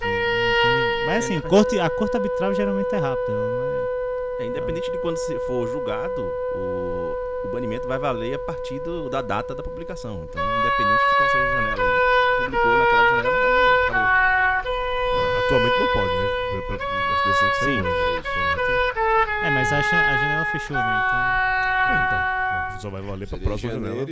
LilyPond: \new Staff \with { instrumentName = "oboe" } { \time 4/4 \tempo 4 = 84 ais'2 b'2~ | b'1~ | b'1~ | b'2~ b'8 cis''4.~ |
cis''8 b'4 ais'4 b'4 fis'8~ | fis'8 b'2. cis''8~ | cis''4 b'8 cis''8 b'8 a'8 gis'4~ | gis'4 fis'2. | }